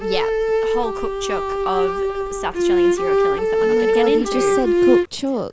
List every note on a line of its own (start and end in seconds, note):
0.00 0.83 A4
0.83 2.52 G4
2.54 2.97 F4
2.97 3.38 G4
3.38 4.22 A4
4.24 4.63 G4
4.63 5.05 F4